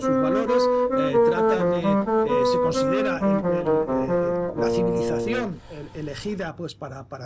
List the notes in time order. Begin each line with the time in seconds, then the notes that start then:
0.00 C4
0.45 B3
0.89 C4
1.12 A#3
1.34 A3
1.58 F3
1.82 G3
2.05 A3
2.26 B3
2.72 C4
3.20 G3
3.41 F3
3.63 D#3
3.86 C3
4.07 F3
4.55 A#2